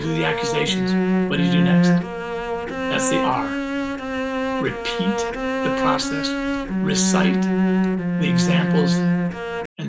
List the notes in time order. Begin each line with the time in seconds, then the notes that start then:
0.03 A#3
0.67 F#3
1.35 F3
2.01 A#3
2.69 C4
3.32 C#4
3.98 C4
4.67 A#3
5.34 C4
6.00 C#4
6.68 F#3
7.98 F3
9.32 A#3